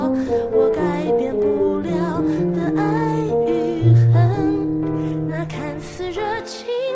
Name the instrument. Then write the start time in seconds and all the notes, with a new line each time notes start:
tuba
0.00 C4
0.28 A#3
0.50 A3
0.79 F3
1.05 A#3
1.31 G#3
1.56 G3
1.87 F3
2.14 D#3
2.36 F3
2.62 D#3
3.28 A#3
3.81 A#2
4.34 D#3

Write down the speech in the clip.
我改变不了的爱与恨。那看似热情